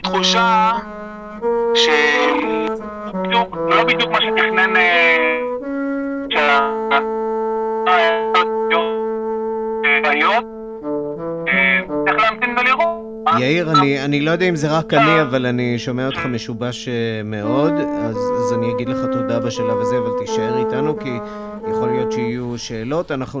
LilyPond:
\new Staff \with { instrumentName = "bassoon" } { \time 4/4 \tempo 4 = 86 fis4 gis4 ais4 b8 a8 | gis8 fis8 e4 a4 b4 | cis'4 a2.~ | a2.~ a8 d8 |
e8 fis8 d8 a2~ a8~ | a1~ | a4 d'4 b4 c'4 | b4 a4 gis4 a4 | }